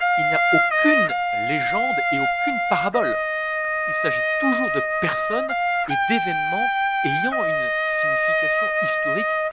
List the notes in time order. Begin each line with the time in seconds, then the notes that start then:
0.00 F5
0.71 D#5
1.08 F5
2.93 D#5
5.49 F5
5.88 G5
7.31 D#5